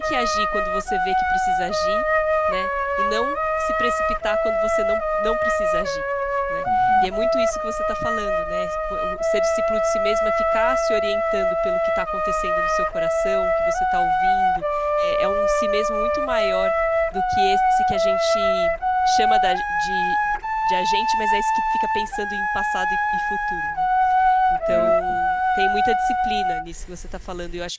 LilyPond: \new Staff \with { instrumentName = "flute" } { \time 4/4 \tempo 4 = 72 dis''4 fis''4 dis''4 cis''4 | dis''4 e''4 dis''4 cis''4 | fis''8 e''8 dis''2 e''4~ | e''2~ e''8 dis''4 e''8~ |
e''8 fis''4 d''2 e''8~ | e''8 fis''4 e''4 fis''4 gis''8~ | gis''8 a''2 gis''4.~ | gis''8 fis''4 e''8 fis''2 | }